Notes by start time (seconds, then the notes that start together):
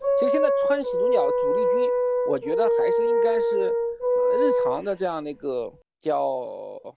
0.00 C#5
0.82 B4
2.42 A#4
3.99 B4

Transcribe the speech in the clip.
其实现在穿始祖鸟的主力军，我觉得还是应该是。呃，日常的这样的一个叫